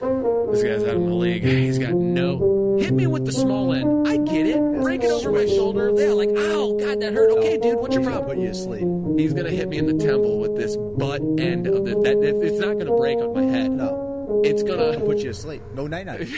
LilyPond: \new Staff \with { instrumentName = "tuba" } { \time 4/4 \tempo 4 = 126 c'8 ais8 gis4 f4 c4 | f4 g4 c4 c'4 | d'4 dis'8 d'8 c'8 ais8 gis8 g8 | gis2. a4 |
ais8 c'8 cis'8 fis4 f8 dis8 cis8 | fis8 dis8 gis2 cis8 dis8 | f8 g8 gis2 ais4 | c'4 cis'4 gis4 ais8 gis8 | }